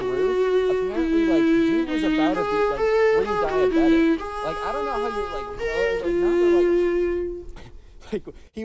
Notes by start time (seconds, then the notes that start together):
0.00 F#4
0.95 E4
1.86 D#4
2.34 G#4
2.77 A4
3.25 G#4
3.49 F#4
3.70 E4
4.18 G#4
5.59 A#4
6.03 F4